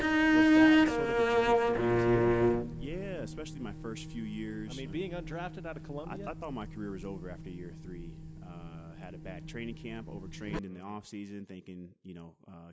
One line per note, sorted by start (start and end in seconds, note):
0.00 0.87 D#4
0.87 1.75 A#3
1.77 2.61 A#2
2.61 10.55 D#3